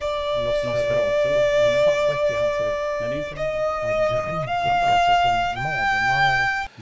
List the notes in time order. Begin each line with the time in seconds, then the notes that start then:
0.00 D5
3.36 D#5
4.46 F5
5.55 G5